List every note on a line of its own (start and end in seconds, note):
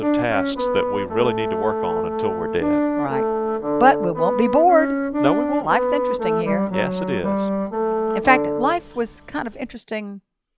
0.00 0.26 D4
0.29 0.54 C#4
0.55 1.06 B3
1.09 2.59 A3
2.59 3.09 D4
3.09 3.60 A3
3.60 4.11 D3
4.14 4.65 B3
4.65 5.12 C#4
5.12 5.63 D4
5.67 6.18 B3
6.18 6.43 A3
6.44 6.70 G3
6.70 7.21 F#3
7.22 7.70 G3
7.70 8.21 A3
8.23 8.74 D3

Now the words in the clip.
of tasks that we really need to work on until we're dead. right. But we won't be bored. No, we won't. Life's interesting here. Yes, it is. In fact, life was kind of interesting